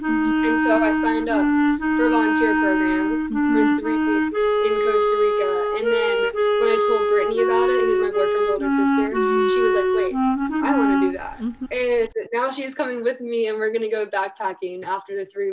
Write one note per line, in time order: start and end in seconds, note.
0.00 1.26 D#4
1.27 1.77 D4
1.77 3.29 D#4
3.30 3.80 D4
3.80 4.31 D#4
4.31 5.81 G#4
5.81 6.31 A#4
6.33 7.34 G#4
7.34 8.09 F#4
8.09 8.58 G#4
8.58 9.08 C#4
9.11 10.10 F#4
10.10 10.35 C4
10.35 10.48 C#4
10.49 10.61 D#4
10.61 11.12 C#4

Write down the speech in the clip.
Mm-hmm. And so I signed up for a volunteer program mm-hmm. for three weeks in Costa Rica. And then when I told Brittany about it, who's my boyfriend's older sister, mm-hmm. she was like, "Wait, I want to do that. Mm-hmm. And now she's coming with me, and we're going to go backpacking after the three